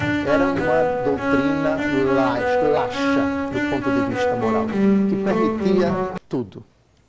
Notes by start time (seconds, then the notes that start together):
0.00 D4
0.27 C#4
0.59 B3
1.18 C#4
1.77 D4
2.06 C#4
2.36 B3
2.93 C#4
3.52 D4
3.82 C#4
4.11 B3
4.40 A3
4.70 G3
5.31 A3
5.58 G3
5.88 F#3